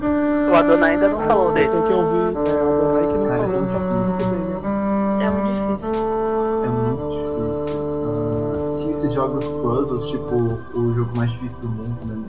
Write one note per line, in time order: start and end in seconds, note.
0.00 1.15 D4
1.17 2.32 A3
2.33 3.45 D3
3.45 4.60 F#3
4.62 5.77 G3
5.81 6.94 A3
6.94 10.39 D3